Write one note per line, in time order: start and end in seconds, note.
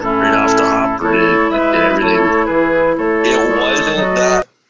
0.00 0.98 A2
0.00 1.00 C#4
0.00 1.01 E4
0.00 0.99 A4
1.00 1.50 A3
1.00 3.95 E4
1.00 1.50 A4
1.00 1.50 C#5
1.50 1.99 G#3
1.50 1.99 B4
1.50 1.99 E5
1.99 2.48 A3
1.99 2.45 A4
1.99 2.46 C#5
2.45 2.97 E3
2.45 2.95 G#4
2.45 2.95 B4
2.97 3.47 A3
2.97 4.42 A4
2.97 3.95 C#5
3.47 3.94 G#3
3.94 4.42 F#3
3.94 4.42 F#4
3.94 4.42 D#5